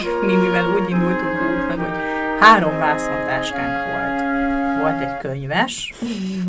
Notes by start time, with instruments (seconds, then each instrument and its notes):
0.00 bassoon A#3, clarinet F4, oboe A#4, flute C#5
0.89 bassoon C4, clarinet D#4, oboe G#4, flute C5
1.32 bassoon C#4
1.76 bassoon D#4, oboe G4, flute A#4
2.63 bassoon C4, oboe G#4, flute D#5
3.48 bassoon C#4, clarinet C#4, flute F5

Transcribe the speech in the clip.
mi, mivel úgy indultunk útnak, hogy három vászontáskánk volt. Volt egy könyves,